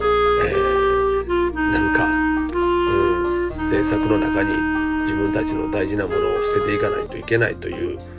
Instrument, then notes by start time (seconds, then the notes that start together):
clarinet
0.00 G#4
0.50 G4
1.26 F4
1.52 D#4
2.50 F4
3.55 D#4
6.06 G#4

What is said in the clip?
えー、なんか、うん、政策の中に自分たちの大事なものを捨てていかないといけないという